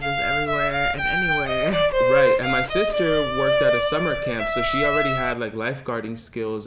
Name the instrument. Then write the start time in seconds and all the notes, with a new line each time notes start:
violin
0.00 F5
0.47 E5
0.71 F5
0.97 G5
1.46 D#5
1.72 D5
1.92 C5
2.42 F5
2.69 D#5
2.92 D5
4.38 E5